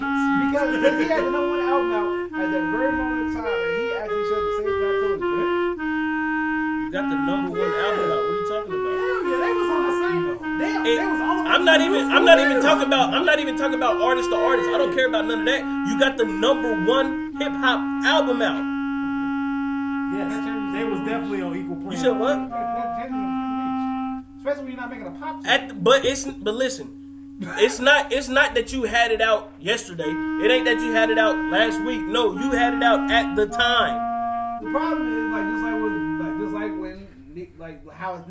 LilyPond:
\new Staff \with { instrumentName = "clarinet" } { \time 4/4 \tempo 4 = 52 cis'8 dis'8 f'4 dis'4 ais'8 gis'8 | g'8 f'8 dis'4 cis'8 gis'4 fis'8 | f'4 dis'4 cis'4. dis'8 | f'4 dis'8 cis'8 dis'4 cis'4~ |
cis'2. c'8 ais8 | c'4 cis'2.~ | cis'2 dis'2 | cis'4 ais4 dis'2 | }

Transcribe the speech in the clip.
because, because he had the number one album out at that very moment in time that he actually shared the same plateau as Drake? You got the number one Yeah. album out. What are you talking about? Hell yeah, they was on the same. No. They, It- they was all the I'm not even. I'm not even years. talking about. I'm not even talking about artist to artist. I don't care about none of that. You got the number one hip hop album out. Okay. Yes, That changes they was three definitely on equal playing. You said what? That, that changes in three weeks. Especially when you're not making a pop song. At but it's but listen, it's not it's not that you had it out yesterday. It ain't that you had it out last week. No, you had it out at the time. The problem is like just like when like just like when Nick like how his